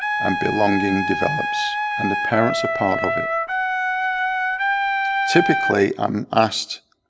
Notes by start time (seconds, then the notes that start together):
0.00 G#5
2.32 E5
3.47 F#5
4.58 G5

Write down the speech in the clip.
and belonging develops, and the parents are part of it. Typically, I'm asked